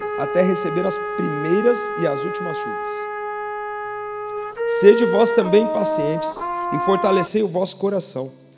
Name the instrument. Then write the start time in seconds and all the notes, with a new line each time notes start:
trombone
0.00 G#4
4.55 A#4
5.43 D#4
6.39 F4